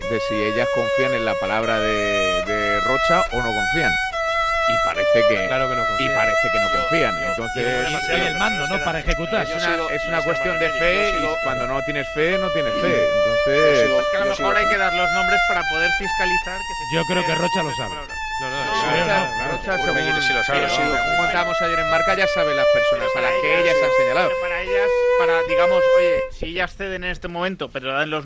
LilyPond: \new Staff \with { instrumentName = "violin" } { \time 4/4 \tempo 4 = 73 cis''2 dis''4 e''4 | fis''4 e''4 d''8 e''4.~ | e''4 fis''2 e''4~ | e''2. d''4~ |
d''4. e''8 f''4 g''8 a''8 | ais''2 a''2 | g''4 f''4 e''4 d''4 | c''2 b'4 c''4 | }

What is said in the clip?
De si ellas confían en la palabra de, de Rocha o no confían. Y parece que, claro que no y confían. parece que no Yo- confían. yo- Entonces yo- el mando, ¿no? Para ejecutar. Es una, sigo- es una cuestión de fe sigo- y cuando no tienes fe no tienes fe. Entonces Es que a lo mejor hay que dar los nombres para poder fiscalizar que se Yo creo que Rocha lo sabe. palabra. No, no, No, sí, Rocha, según, sí lo sabe, según contábamos ayer en marca, ya saben las personas a las que ellas- ellas han señalado. Pero para ellas, para, digamos, oye, si ellas ceden en este momento, pero dan los